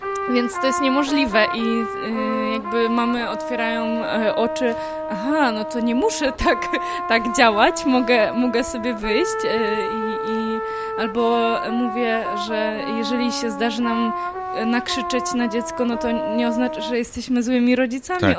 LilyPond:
\new Staff \with { instrumentName = "trombone" } { \time 4/4 \tempo 4 = 113 g'4 f'4 dis'8 f'8 g'4 | c'4 f'4 dis'2~ | dis'1 | f'2 e'2~ |
e'4 a'2.~ | a'4 f'4 fis'4 f'8 dis'8 | cis'2 f'4 fis'4 | f'4 e'4 dis'2 | }